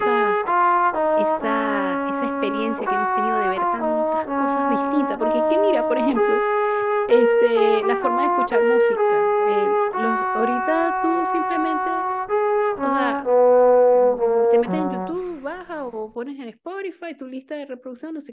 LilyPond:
\new Staff \with { instrumentName = "trombone" } { \time 4/4 \tempo 4 = 127 gis'4 f'4 dis'4 cis'4~ | cis'2 fis'4. f'8 | dis'4 cis'2 dis'4~ | dis'4 gis'2 ais'4 |
gis'8 g'8 f'4 ais'4 gis'4~ | gis'4 fis'2.~ | fis'2 gis'4 cis'4 | b2 ais4 fis4 | }